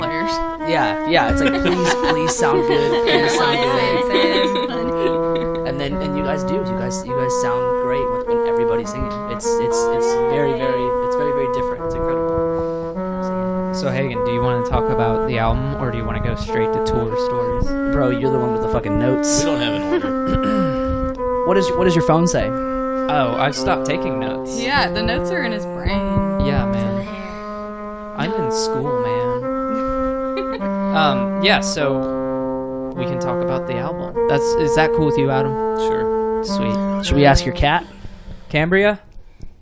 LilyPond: \new Staff \with { instrumentName = "bassoon" } { \time 4/4 \tempo 4 = 51 e'8 dis'8 cis'8 b8 ais4 b4 | e4 fis4 b4 ais8 gis8 | ais4 b4 e4 fis4 | b8 a8 gis4 a8 b8 cis'8 a8 |
d'4 c'4 b4 c'4 | c4 f4 g4 gis4 | a8 b8 c'4 g4 c4 | f4 ais4 a4 g8 f8 | }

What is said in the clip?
players. Yeah, yeah. It's like please, please sound good. Please sound Yeah. good. Same. And then and you guys do. You guys you guys sound great when, when everybody's singing. It's it's Oh, it's very very it's very very different. It's incredible. Hell yeah. So Hagen, do you want to talk about the album, or do you want to go straight to tour stories? Bro, you're the one with the fucking notes. We don't have an order. What is what does your phone say? Oh, I've stopped taking notes. yeah, the notes are in his brain. Yeah, in man. the hair. I'm in school, man. um, yeah, so we can talk about the album. That's is that cool with you, Adam? sure. Sweet. Should we ask your cat? Cambria?